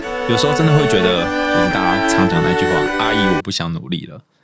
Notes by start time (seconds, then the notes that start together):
0.00 B3 A4 C#5 F#5
0.60 A3
1.14 B3 D4 D5 G5
1.71 C#4 E4 A4
2.29 D4 F#4 F#5
2.86 G4 B4